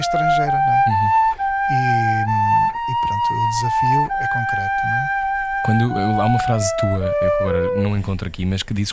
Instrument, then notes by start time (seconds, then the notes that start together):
flute
0.00 F5
0.45 G5
0.89 A5
1.37 G5
2.26 A5
2.72 A#5
3.62 A5
4.08 G5
5.88 F#5
6.53 E5
6.99 D5
7.45 B4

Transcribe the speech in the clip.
estrangeira, não é? Uhum. E, e pronto, o desafio é concreto, não é? Quando eu- há uma frase tua, eu que agora não encontro aqui, mas que diz